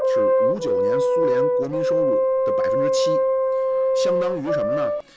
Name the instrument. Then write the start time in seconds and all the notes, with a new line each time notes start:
horn
0.00 C5
0.58 B4
1.70 C5
4.46 D5